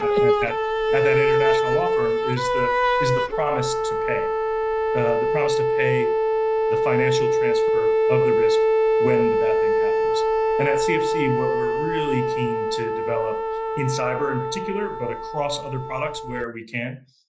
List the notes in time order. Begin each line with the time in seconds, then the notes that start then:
0.00 G#4
0.48 A4
2.36 B4
3.31 A4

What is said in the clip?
at, at, at, that international law firm, is the is the promise to pay, uh, the promise to pay the financial transfer of the risk when the bad thing happens. And at CFC, what we're really keen to develop in cyber in particular, but across other products where we can,